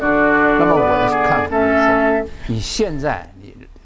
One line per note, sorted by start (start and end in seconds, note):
0.00 1.49 D3
0.00 0.73 D4
0.00 0.74 F#4
0.00 1.48 D5
0.73 1.47 B3
0.73 1.11 B4
1.11 1.48 G#4
1.49 2.23 A3
1.49 2.23 C#4
1.49 2.25 A4
1.49 2.25 E5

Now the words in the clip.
那么我的看法就是说，你现在你